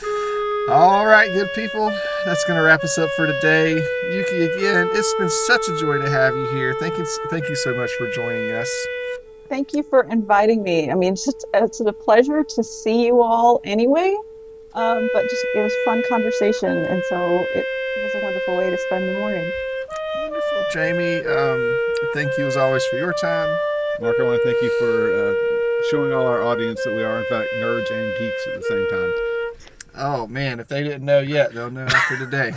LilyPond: \new Staff \with { instrumentName = "clarinet" } { \time 4/4 \tempo 4 = 65 gis'4 cis''4 d''4 cis''4 | b'4 a'2. | b'2 a'2~ | a'1 |
b'2 c''2~ | c''4. dis''8 d''8 c''8 ais'4 | c''4 d''4 ais'2~ | ais'4 c''2 ais'4 | }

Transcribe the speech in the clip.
All right, good people. That's going to wrap us up for today. Yuki, again, it's been such a joy to have you here. Thank you, thank you so much for joining us. Thank you for inviting me. I mean, it's just, it's a pleasure to see you all anyway. Um, but just it was a fun conversation, and so it, it was a wonderful way to spend the morning. Wonderful, Jamie. Um, thank you as always for your time. Mark, I want to thank you for uh, showing all our audience that we are, in fact, nerds and geeks at the same time. Oh man, if they didn't know yet, they'll know after today.